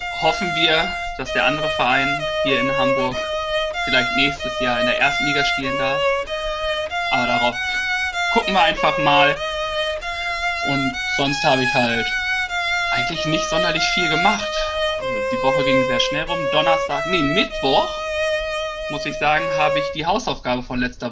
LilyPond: \new Staff \with { instrumentName = "violin" } { \time 4/4 \tempo 4 = 96 f''2 dis''4 f''8 dis''8 | cis''4 dis''4 f''4 dis''4 | f''4 cis''4 dis''4 f''4 | fis''4 f''8 dis''8 cis''4 dis''4 |
f''4. fis''8 gis''4 fis''4 | f''4 dis''4 f''4 dis''4 | c''2 cis''4 e''4 | dis''2. cis''4 | }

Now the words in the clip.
hoffen wir, dass der andere Verein hier in Hamburg vielleicht nächstes Jahr in der ersten Liga spielen darf. Aber darauf gucken wir einfach mal. Und sonst habe ich halt eigentlich nicht sonderlich viel gemacht. Also die Woche ging sehr schnell rum. Donnerstag, nee, Mittwoch, muss ich sagen, habe ich die Hausaufgabe von letzter